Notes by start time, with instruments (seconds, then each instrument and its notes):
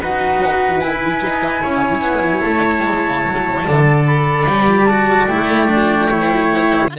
0.00 double bass D#4, cello F#4, trumpet B4, flute F#5
0.80 double bass E4, cello E4, flute G#5
1.21 double bass D#4
1.62 double bass C#4, trumpet C#5
2.01 double bass B3
2.41 double bass A3, flute A5
2.84 double bass G#3
3.25 double bass F#3
3.64 double bass D3, cello A4, trumpet D5
4.06 flute B5
4.45 double bass G3, cello G4
4.85 cello F#4, flute A5
5.27 double bass A3, cello E4, flute G5
5.67 cello D4
6.08 cello E4, trumpet C#5